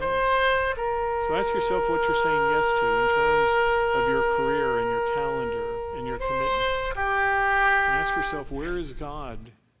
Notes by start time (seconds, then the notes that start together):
0.00 C5
0.76 A#4
6.19 C5
6.95 G4